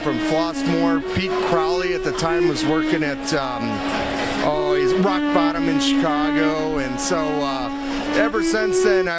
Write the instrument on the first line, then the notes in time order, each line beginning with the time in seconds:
viola
0.01 D#4
0.52 C#4
1.01 F#4
2.27 F4
2.53 D#4
3.01 C#4
4.52 F#4
5.05 D4
5.54 C#4
6.06 D4
6.55 C#4
8.06 D4
8.34 E4
8.57 F#4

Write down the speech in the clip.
from Flossmoor. Pete Crowley at the time was working at um, oh, he's Rock Bottom in Chicago, and so uh, ever since then, I